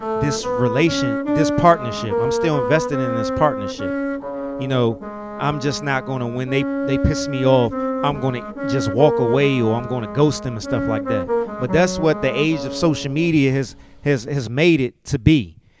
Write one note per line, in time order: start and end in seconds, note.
0.00 0.38 A3
0.42 0.84 B3
0.84 1.24 C#4
1.24 1.66 D4
1.68 2.08 G#3
2.08 2.49 A#3
2.50 2.90 B3
2.90 3.73 C4
3.77 4.19 C#4
4.20 5.00 C#3
5.00 6.45 G#3
6.45 7.70 C#4
7.70 8.11 C4
8.11 8.53 G#3
8.55 8.96 C#4
8.97 9.38 A#3
9.39 10.62 G#3
10.62 11.03 C#4
11.04 11.25 C4
11.27 11.45 A#3
11.45 11.66 G#3
11.67 12.09 F#3
12.09 12.47 G#3
12.47 13.30 C#3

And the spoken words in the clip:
this relation, this partnership. I'm still invested in this partnership. You know, I'm just not to when they they piss me off, I'm to just walk away or I'm to ghost them and stuff like that. But that's what the age of social media has has has made it to be.